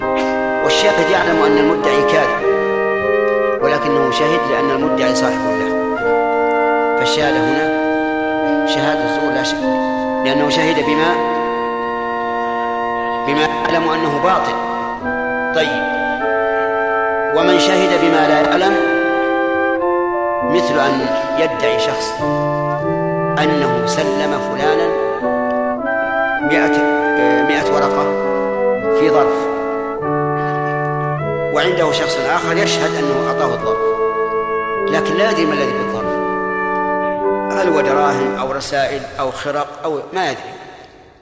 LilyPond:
<<
  \new Staff \with { instrumentName = "trumpet" } { \time 4/4 \tempo 4 = 50 c''4. d''8 dis''4 d''4 | dis''4 f''4 g''2 | a''4 ais''2.~ | ais''8 g''2 f''4 g''8~ |
g''8 a''2.~ a''8~ | a''4. g''8 fis''8 g''8 e''4~ | e''4 d''4 e''4. d''8 | cis''2 d''4 b'4 | }
  \new Staff \with { instrumentName = "horn" } { \time 4/4 g'4 gis'4 ais'8 c''8 ais'4~ | ais'8 a'8 ais'2. | c''4 d''2.~ | d''4. e''4 d''4 c''8~ |
c''8. d''8. e''4 d''4.~ | d''8 cis''8 d''8 e''8 a'4 b'4 | a'2 b'4 gis'4 | a'2. g'4 | }
  \new Staff \with { instrumentName = "trombone" } { \time 4/4 dis'4. f'8 g'4 f'4 | dis'4 d'4 dis'2~ | dis'4 f'2.~ | f'8 e'8 d'8 a'2 g'8~ |
g'8 f'4 e'4 f'8 g'8 a'8 | e'8 g'8 fis'8 e'8 d'4. cis'16 b16 | cis'4 fis'4 e'2~ | e'2 d'2 | }
  \new Staff \with { instrumentName = "tuba" } { \time 4/4 c'8 ais8 gis4 g8 gis8 ais4 | c'4 ais4 dis'4 d'4 | c'4 ais2.~ | ais8 b4 cis'4 d'4 e'8~ |
e'8 f'8 b8 cis'8 a8 d8 e8 f8 | g8 a8 b8 cis'8 d'4 g4 | a4 d4 gis4 e4 | a4 g4 fis4 g4 | }
>>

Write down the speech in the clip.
والشاهد يعلم أن المدعي كاذب ولكنه شهد لأن المدعي صاحب له. فالشهادة هنا شهادة الزور لا شك لأنه شهد بما بما يعلم أنه باطل. طيب ومن شهد بما لا يعلم مثل أن يدعي شخص أنه سلم فلانا مئة, مئة ورقة في ظرف وعنده شخص آخر يشهد أنه أعطاه الظرف لكن لا يدري ما الذي في الظرف هل هو دراهم أو رسائل أو خرق أو ما يدري